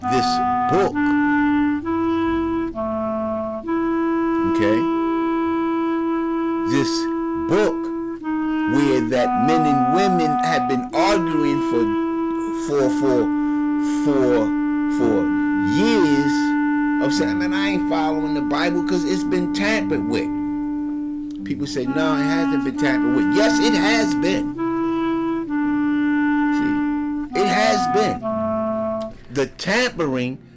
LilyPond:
\new Staff \with { instrumentName = "clarinet" } { \time 4/4 \tempo 4 = 66 b4 d'4 e'4 a4 | e'1~ | e'4 dis'4 b2 | e'2 d'2~ |
d'1~ | d'1 | cis'4 d'2 e'4 | d'2 b4 a4 | }